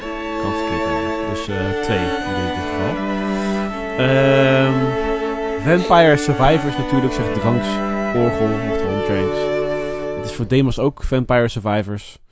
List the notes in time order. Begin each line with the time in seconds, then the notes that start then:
0.00 A3 E4 C#5 A5
1.47 D4 A4 F#5
1.86 C#4
2.21 B3 B4
2.58 A3
2.95 G3 E5
3.68 A3 C#4 A4
5.93 D4 F#5
6.30 C#4
6.65 B3 B4
7.02 A3
7.39 G3 E5
8.13 A3 C#4 A4
8.88 D3 F#4 D5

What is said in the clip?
ik kan het verkeerd hebben. Dus 2 in dit, dit geval. Ehm, Vampire Survivors natuurlijk, zegt Dranks Orgel, oftewel Dranks. Het is voor Demas ook Vampire Survivors.